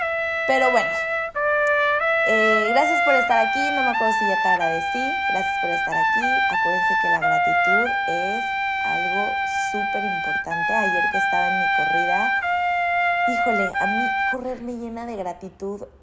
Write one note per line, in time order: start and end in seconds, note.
0.00 1.30 E5
1.35 2.00 D5
2.00 2.64 E5
2.64 3.29 F5
3.30 3.93 G5
3.93 4.58 A5
4.59 5.90 G5
5.91 6.22 A5
6.22 6.53 G5
6.53 7.18 A5
7.21 7.85 F5
7.85 10.46 G5
10.49 11.11 G#5
11.11 12.41 G5
12.41 13.72 F5
13.73 14.38 G5